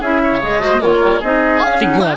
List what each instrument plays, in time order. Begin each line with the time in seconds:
0.00 bassoon C#4, clarinet E4, oboe G#4, flute E5
0.23 oboe C#5
0.41 bassoon G#3, clarinet G#4, flute D#5
0.59 clarinet F#4, oboe C5
0.80 bassoon A#3, clarinet F4, oboe A#4, flute C#5
1.19 bassoon C4, clarinet D#4, oboe G#4, flute D#5
1.62 bassoon C#4, clarinet C#4, flute F5
1.80 clarinet D#4, flute F#5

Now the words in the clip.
eh, Tengah, semua eh, kelingking. Oh, tiga semua?